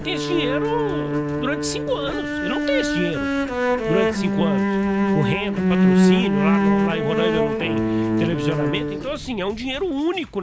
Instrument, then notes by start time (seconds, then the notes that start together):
cello
0.00 D3
2.12 D4
3.13 C#4
3.48 B3
3.79 A3
4.14 G3
5.56 F#3
6.21 G3
6.90 A3
7.62 A2
8.31 D3